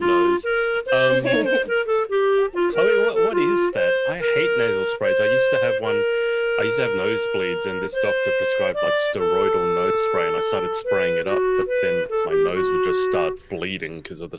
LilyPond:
\new Staff \with { instrumentName = "clarinet" } { \time 4/4 \tempo 4 = 144 f'4 ais'4 c''4 cis''8 c''8 | ais'8 a'8 g'4 f'8 ais'4 a'8 | f'4 c''4 ais'2 | c''2 ais'2~ |
ais'2. c''4~ | c''4 d''4 a'2~ | a'2 b'4 fis'4 | b'4 a'8 g'8 fis'2 | }